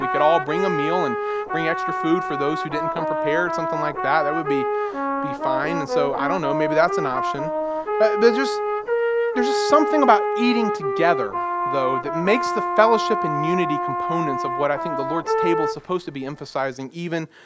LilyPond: \new Staff \with { instrumentName = "trombone" } { \time 4/4 \tempo 4 = 122 fis'4 gis'2 fis'4~ | fis'4. e'8 dis'4 e'4 | fis'4 gis'4 cis'4 dis'8 cis'8 | b8 cis'8 dis'4 g'8 f'8 dis'4 |
gis'2 ais'4 gis'4~ | gis'2 g'4 f'4~ | f'8 e'8 f'2.~ | f'2 e'4 a'4 | }